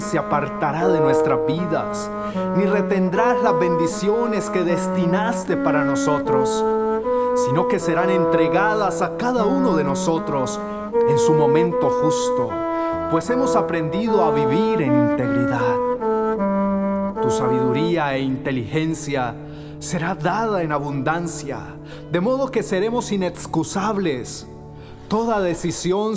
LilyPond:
\new Staff \with { instrumentName = "bassoon" } { \time 4/4 \tempo 4 = 77 gis4 dis4 gis4 fis4 | b4 gis4 fis4 cis'4 | a4 b4 e2 | fis4 gis4 ais4 b4 |
e'4 e4 a4 d'8 cis'8 | b8 a8 g4 a4 d4~ | d1~ | d1 | }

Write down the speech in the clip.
se apartará de nuestras vidas, ni retendrás las bendiciones que destinaste para nosotros, sino que serán entregadas a cada uno de nosotros en su momento justo, pues hemos aprendido a vivir en integridad. Tu sabiduría e inteligencia será dada en abundancia, de modo que seremos inexcusables. Toda decisión